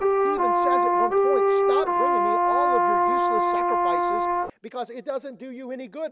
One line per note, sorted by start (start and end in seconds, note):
0.00 0.37 G4
0.37 1.10 F4
1.10 1.85 G4
1.85 4.48 F4